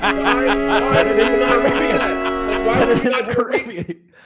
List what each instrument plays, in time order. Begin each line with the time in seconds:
0.00 cello C#4, viola C#4, violin G#4 E5
1.05 cello B3
2.03 cello A#3, violin F#4